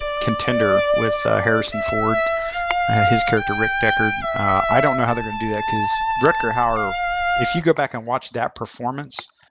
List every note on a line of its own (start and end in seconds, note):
0.00 1.67 D5
1.71 2.52 E5
2.52 3.36 F5
3.37 4.21 G5
4.21 5.06 E5
5.07 6.76 A5
6.76 7.60 F5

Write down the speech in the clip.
contender with uh, Harrison Ford, uh, his character Rick Deckard. Uh, I don't know how they're going to do that because Rutger Hauer, if you go back and watch that performance,